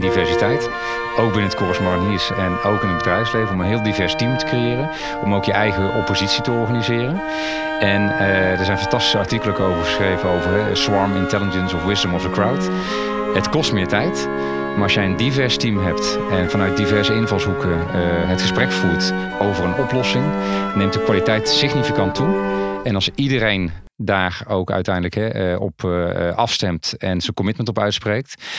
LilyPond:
<<
  \new Staff \with { instrumentName = "oboe" } { \time 4/4 \tempo 4 = 84 d''2 c''4 d''4~ | d''4 g''2 f''4~ | f''2 g''2~ | g''4 dis''4 fis''4 f''4~ |
f''4 dis''2 cis''4~ | cis''2 dis''4 f''4~ | f''4 fis''2. | e''2 fis''4 b'4 | }
  \new Staff \with { instrumentName = "violin" } { \time 4/4 f'4 ais'4 c''4 ais'4~ | ais'1~ | ais'1~ | ais'4 gis'2. |
ais'2 gis'4 f'4~ | f'2 gis'2~ | gis'4 ais'2 b'4~ | b'4 a'2 g'4 | }
  \new Staff \with { instrumentName = "trombone" } { \time 4/4 ais4 f'2.~ | f'4 dis'2 d'4~ | d'2 dis'2 | d'4 dis'2 cis'4~ |
cis'2 c'4 gis4~ | gis2 c'4 cis'4~ | cis'2. d'4~ | d'4 cis'4 d'2 | }
  \new Staff \with { instrumentName = "cello" } { \time 4/4 ais,4 ais4 a4 ais4 | ais,4 dis2 ais4~ | ais2 dis'4 dis4 | ais4 c'2 cis'4 |
ais4 fis4 gis4 cis4~ | cis2 gis4 cis'4 | cis4 fis2 b4 | g4 a4 d4 g4 | }
>>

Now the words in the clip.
diversiteit, ook binnen het Corus Mariniers en ook in het bedrijfsleven, om een heel divers team te creëren, om ook je eigen oppositie te organiseren. En er zijn fantastische artikelen over geschreven over hè, swarm intelligence of wisdom of the crowd. Het kost meer tijd. Maar als jij een divers team hebt en vanuit diverse invalshoeken uh, het gesprek voert over een oplossing, neemt de kwaliteit significant toe. En als iedereen daar ook uiteindelijk hè, op uh, afstemt en zijn commitment op uitspreekt,